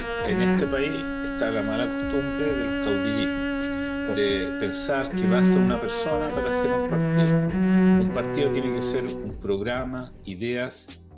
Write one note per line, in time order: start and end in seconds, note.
0.00 0.28 A#3
0.28 0.58 F#3
0.60 5.10 C#4
5.12 5.70 F#3
5.70 6.30 A#3
6.30 6.89 B3
6.89 7.49 E3
7.52 8.08 F#3
8.08 9.28 B2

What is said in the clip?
en este país está la mala costumbre de los caudillismos, de pensar que basta una persona para hacer un partido. Un partido tiene que ser un programa, ideas,